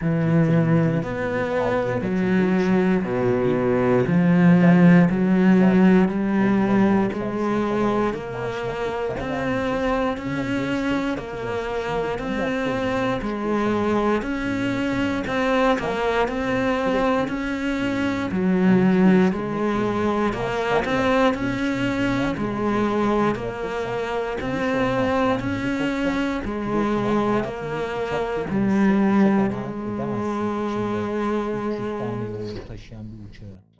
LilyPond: \new Staff \with { instrumentName = "cello" } { \time 4/4 \tempo 4 = 59 e4 b4 fis4 b,4 | f4 fis4 g4 gis4 | ais4 c'4 cis'4 ais4 | c'4 gis4 cis'4 c'8 ais8 |
c'4 cis'4 fis4 gis4 | ais8 c'8 cis'4 gis4 ais4 | c'4 cis'4 gis4 ais4 | g4 gis2. | }